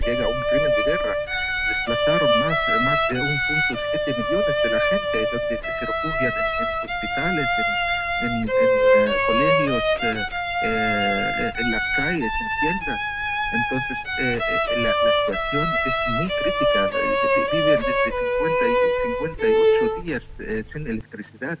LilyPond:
\new Staff \with { instrumentName = "violin" } { \time 4/4 \tempo 4 = 96 d''2 fis''4 d''4 | e''4 fis''4 d''2~ | d''4 e''2 f''4~ | f''4. c''4 cis''4 dis''8 |
f''16 fis''16 f''2 fis''4 a''8~ | a''8 gis''2 fis''8 e''8 d''8~ | d''8 e''4. d''4 cis''4 | d''8 cis''8 b'2 a'4 | }